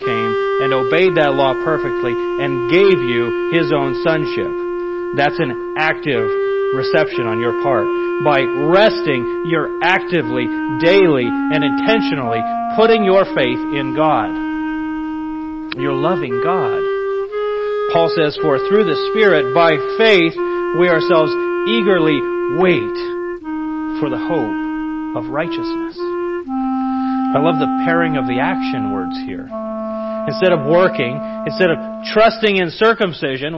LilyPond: \new Staff \with { instrumentName = "clarinet" } { \time 4/4 \tempo 4 = 59 g'4 f'2.~ | f'2 g'4 f'4~ | f'2 dis'4 cis'4 | ais4 dis'2~ dis'8 f'8 |
g'4 gis'4 g'2 | f'2. dis'4~ | dis'4 e'8 f'8 c'2~ | c'4 a2. | }